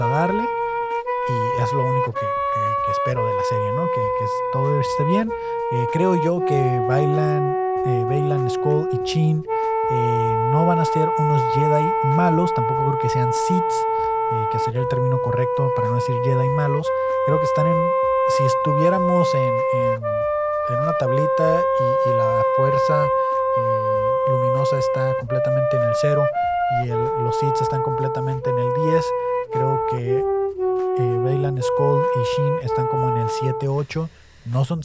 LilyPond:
\new Staff \with { instrumentName = "saxophone" } { \time 4/4 \tempo 4 = 57 ais'4 b'4 cis''4 b'4~ | b'4 ais'4 fis'2~ | fis'4 a'2.~ | a'2 b'2 |
c''2. d''4 | c''1 | d''4 f''8 a'4. b'4 | a'8 g'8 fis'4 b'4 a'4 | }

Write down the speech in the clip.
a darle. Y es lo único que, espero de la serie, ¿no? Que, todo esté bien. Eh, creo yo que bailan eh, Skull y Chin eh, no van a ser unos Jedi malos, tampoco creo que sean Sith, eh, que sería el término correcto para no decir Jedi malos. Creo que están en, si estuviéramos en, en, una tablita y, la fuerza luminosa está completamente en el 0 y los Sith están completamente en el 10, creo que Bailan, Skull y Shin están como en el 7-8. No son